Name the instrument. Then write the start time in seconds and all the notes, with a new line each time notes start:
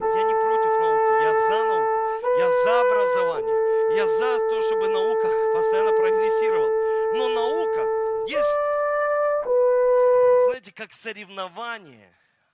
horn
0.01 A4
2.22 B4
3.34 A4
8.32 D5
9.45 B4